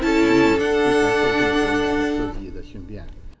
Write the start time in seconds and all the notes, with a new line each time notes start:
0.00 C#4 E4 A4 A5
0.58 D4 F#5